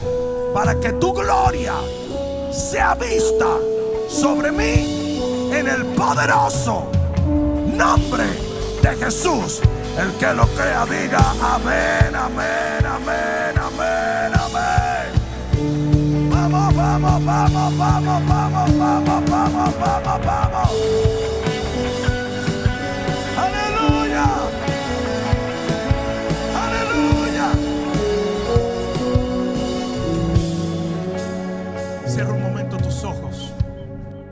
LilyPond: \new Staff \with { instrumentName = "tuba" } { \time 4/4 \tempo 4 = 58 b2 cis'4 a4 | d'4 b4 cis'4 d'4 | a1~ | a2. d4~ |
d2 d'4 cis'4 | a4 b4 cis'4 d'8 cis'8 | b4 cis'4 d'4 gis8 ais8 | b4 e4 fis4 b,4 | }